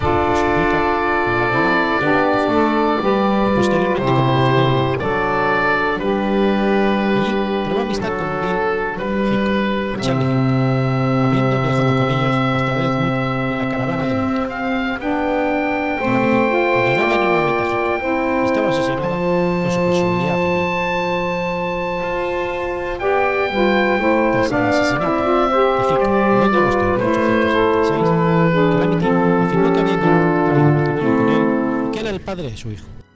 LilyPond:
<<
  \new Staff \with { instrumentName = "oboe" } { \time 4/4 \tempo 4 = 60 d''1 | c''4 d''4 b'2 | a'4 b'4 e''2~ | e''2~ e''8 f''8 g''4~ |
g''2. a''4~ | a''2. g''4~ | g''8 f''8 e''4 d''4 c''4 | b'4 a'2. | }
  \new Staff \with { instrumentName = "saxophone" } { \time 4/4 a'2 g'8 a'8 b'4 | g'4 a'4 g'2 | a'4 g'2.~ | g'1 |
c''4 d''4 c''2~ | c''2. d''8 b'8 | c''8 d''4 c''4 b'4 a'8~ | a'8 gis'8 a'8 g'8 f'4 e'4 | }
  \new Staff \with { instrumentName = "saxophone" } { \time 4/4 f'4. e'8 d'4 g'8 f'8 | e'4 d'2.~ | d'2 c'2~ | c'2. d'4 |
c'8 f'4. e'4 f'4~ | f'2. g'8 f'8 | e'8 d'8 e'16 f'16 g'4 f'8 e'4~ | e'8 d'8 c'8 cis'8 d'4 c'4 | }
  \new Staff \with { instrumentName = "double bass" } { \time 4/4 d'4. c'8 b8 a8 g4 | c4 fis4 g2 | fis4 g4 c2~ | c2 c'4 b4 |
a4 ais4 c'4 f4~ | f2 f'4 b8 g8 | a8 b8 c'4 g4 a4 | e4 f4 e8 d8 a4 | }
>>